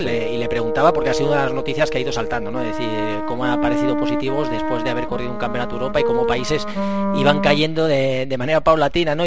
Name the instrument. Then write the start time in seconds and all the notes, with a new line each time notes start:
bassoon
0.00 D#3
2.53 D#4
3.39 D4
4.25 D#4
5.09 G#3
5.95 A#3
6.36 G#3
6.73 G3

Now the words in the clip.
y le preguntaba, porque ha sido una de las noticias que ha ido saltando, ¿no? Es decir, cómo han aparecido positivos después de haber corrido un campeonato Europa y cómo países iban cayendo de, manera paulatina, ¿no?